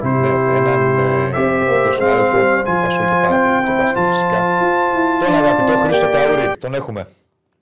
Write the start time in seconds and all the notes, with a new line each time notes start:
0.00 C3 E4 G4 C5
1.32 C4 G4 C5 E5
1.67 A#3
1.96 G#3 C4 F5
2.31 G3
2.65 F3 F4 G#5
3.28 C4 G5
3.63 E4
3.93 F3 F4 A5
4.60 F4
4.92 E4
5.24 D4 D5
5.58 C4
5.87 A#3 G4 G5